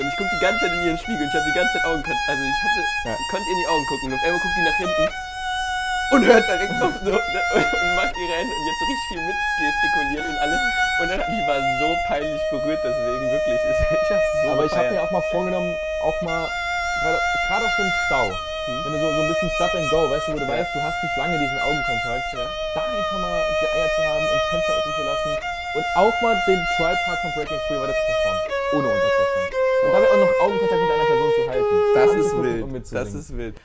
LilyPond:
\new Staff \with { instrumentName = "violin" } { \time 4/4 \tempo 4 = 59 f''4 fis''4 gis''4 ais''4 | gis''8. dis''16 fis''2 f''4 | ais''4 gis''4 fis''4 f''4 | dis''1 |
f''2 dis''2 | f''2 dis''2~ | dis''4 f''2 dis''4 | cis''4 c''4 ais'4 gis'4 | }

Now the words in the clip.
Und ich guck die ganze Zeit in ihren Spiegel und ich habe die ganze Zeit Augen, also ich hatte, Ja. ich konnte ihr in die Augen gucken und auf einmal guckt die nach hinten und hört direkt auf so ne, und macht ihre Hände und jetzt so richtig viel mitgestikuliert und alles. Und dann, die war so peinlich berührt deswegen, wirklich. Ich hab's so Aber ich habe gefeiert. mir auch mal vorgenommen, auch mal, gerade gerade auf so einem Stau, Hm? wenn du so, so ein bisschen Stop and Go, weißt du, wo du weißt, du hast nicht lange diesen Augenkontakt, Ja. da einfach mal die Eier zu haben und das Fenster unten zu lassen und auch mal den Try-Part von Breaking Free weiter zu performen. Ohne Unterbrechung. Und dabei auch noch Augenkontakt mit einer Person zu halten. Das ist wild. Das ist wild.